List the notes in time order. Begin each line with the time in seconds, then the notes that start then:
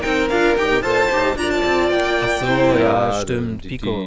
0.00 C4 D#4 A#4 G5
0.29 D4 F4 F5
0.57 D#4 G4 G5
0.82 F4 A4 C5 A5
1.11 D#4 G4
1.35 D4 F4 D5 A#5
1.50 A5
1.65 C4
1.89 A#3 G5
2.41 C4 E4 C5
2.73 A#4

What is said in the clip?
Was ist der Sonneberg da? Der, der. Ach so, ja, der- stimmt. die- Pico.